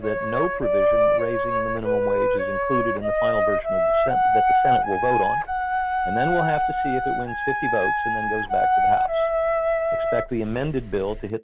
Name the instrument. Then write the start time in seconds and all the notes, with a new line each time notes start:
flute
0.00 C#5
0.61 D5
1.18 C#5
1.83 B4
2.38 C#5
3.00 D#5
3.63 E5
4.08 F#5
4.83 G#5
5.45 F#5
7.25 G#5
8.47 F#5
9.07 E5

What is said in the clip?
that no provision raising the minimum wage is included in the final version of the that the Senate will vote on and then we'll have to see if it wins 50 votes and then goes back to the House. Expect the amended bill to hit